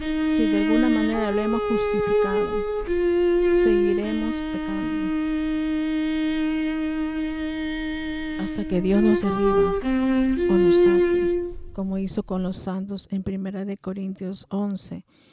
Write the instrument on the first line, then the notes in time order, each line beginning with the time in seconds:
viola
0.00 D#4
1.12 G#4
2.87 F4
4.04 D#4
8.93 F4
9.23 G4
9.82 C4
10.37 F4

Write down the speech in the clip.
si de alguna manera lo hemos justificado, seguiremos pecando hasta que Dios nos derriba o nos saque, como hizo con los santos en 1 de Corintios 11,